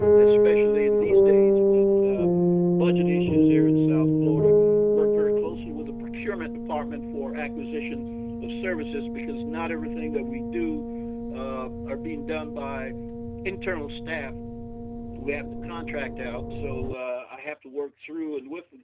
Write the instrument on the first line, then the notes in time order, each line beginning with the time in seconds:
tuba
0.00 G#3
1.08 G3
2.17 F3
3.27 D#3
4.37 G#3
5.43 A#3